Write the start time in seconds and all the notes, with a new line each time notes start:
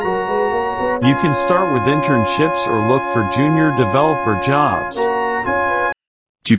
0.00 F#3 F#4 A#4 A#5
0.27 G#3 B4
0.51 A#3 C#5
0.79 B3
1.01 C#4 F4 G#5
4.95 A#3 F#4 A#5
5.44 C#4 F4 G#5
5.66 B4